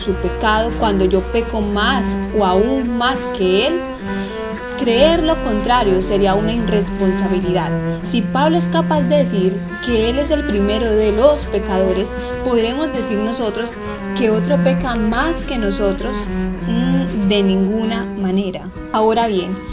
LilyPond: \new Staff \with { instrumentName = "cello" } { \time 4/4 \tempo 4 = 105 ais4 dis4 ais4 g4 | a4 b4 c'4 g8 a8 | b8 g8 c'4 c8 d8 e8 f8 | g4 e4 f2~ |
f4 f'8 e'8 d'8 c'8 ais4 | a4 b4 c'4. ais8 | gis8 g8 f4 ais8 c'8 cis'4 | gis8 fis8 f4 ais4 g4 | }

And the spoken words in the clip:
su pecado cuando yo peco más o aún más que él? Creer lo contrario sería una irresponsabilidad. Si Pablo es capaz de decir que Él es el primero de los pecadores, ¿podremos decir nosotros que otro peca más que nosotros? Mm, de ninguna manera. Ahora bien,